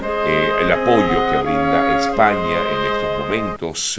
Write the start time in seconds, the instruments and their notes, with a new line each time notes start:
0.00 bassoon G#3, clarinet G#4, oboe C5, flute D#5
0.71 bassoon C4, oboe D#5, flute G#5
1.07 flute F#5
1.43 bassoon C#4, oboe C#5, flute F5
2.11 bassoon G#3, oboe C5, flute D#5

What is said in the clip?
eh, el apoyo que brinda España en estos momentos